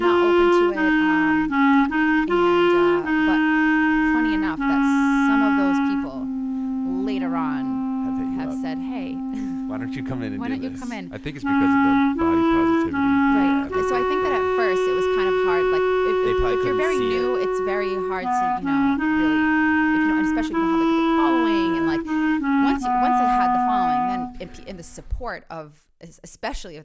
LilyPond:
\new Staff \with { instrumentName = "clarinet" } { \time 4/4 \tempo 4 = 79 f'4 dis'4 cis'8 dis'8 f'4 | dis'2 cis'2 | c'1~ | c'2. cis'4 |
e'4 cis'4 fis'2~ | fis'1 | b8 cis'8 dis'2 e'4~ | e'4 dis'8 cis'8 b2 | }